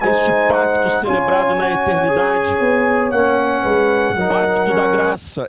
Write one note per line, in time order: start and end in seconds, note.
0.00 1.03 G#3
0.00 1.04 D#4
0.00 1.05 C5
0.00 0.52 G#5
0.52 1.04 F#5
1.04 2.60 C#4
1.04 1.56 F4
1.04 3.62 C#5
1.04 3.11 G#5
1.60 2.08 F#4
2.08 3.11 G#4
2.60 3.11 B3
3.11 3.63 A#3
3.11 4.15 C#4
3.11 5.15 F#5
3.62 4.15 G#3
3.62 4.14 B4
4.15 5.15 F#3
4.15 4.67 D#4
4.15 5.15 A#4
4.67 5.15 C#4